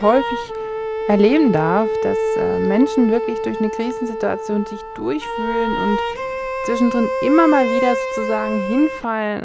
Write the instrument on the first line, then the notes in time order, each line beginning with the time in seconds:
violin
0.00 A#4
0.47 A4
5.20 A#4
6.15 C5